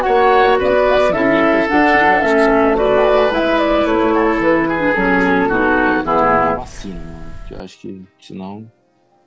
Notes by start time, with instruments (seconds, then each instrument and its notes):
0.00 clarinet F#4, oboe C#5, flute F#5
0.07 bassoon A#3
0.59 bassoon B3, oboe B4, flute D5
1.12 bassoon C#4, clarinet E4, oboe A4, flute E5
1.67 clarinet D4, bassoon D4, flute F#5
2.21 bassoon A3, clarinet C#4, flute E5
2.75 clarinet F#4, oboe B4, flute D5
3.30 bassoon G#3, clarinet E4, flute E5
3.58 flute D5
3.84 bassoon A3, flute C#5
4.14 oboe A4
4.38 bassoon E3, flute B4
4.68 oboe G#4
4.78 clarinet D4
4.94 bassoon F#3, clarinet C#4, flute A4
5.48 bassoon B2, clarinet D#4, oboe F#4
6.03 bassoon E3, clarinet B3, oboe E4, flute G#4